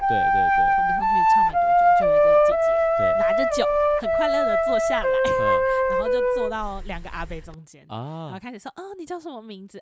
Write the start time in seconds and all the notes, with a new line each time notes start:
0.00 G5
1.00 A5
1.53 F5
2.01 D5
2.50 E5
3.50 D5
4.02 E5
5.02 C5
6.03 B4